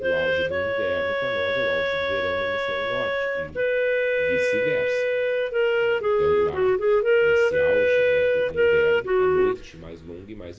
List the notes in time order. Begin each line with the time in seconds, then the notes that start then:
0.00 C5
0.50 C#5
3.55 B4
5.51 A#4
6.01 G#4
6.52 F#4
6.78 G#4
7.02 A#4
7.51 B4
8.54 A#4
9.04 F#4